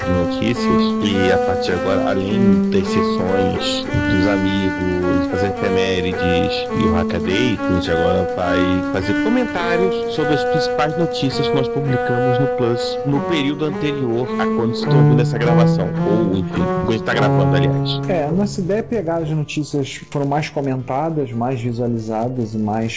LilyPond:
\new Staff \with { instrumentName = "double bass" } { \time 4/4 \tempo 4 = 105 c'4 a4 b4 c'4 | g4 a8. b8 c'8 d'4~ d'16~ | d'8. cis'8 b8 ais4 b4 a16~ | a8. d'8 cis'8 b4 cis'4 d'16~ |
d'8. ais4 b2 ais16~ | ais8. b2~ b16 fis4 | gis4 a4 d4 e4 | f4 fis4 cis2 | }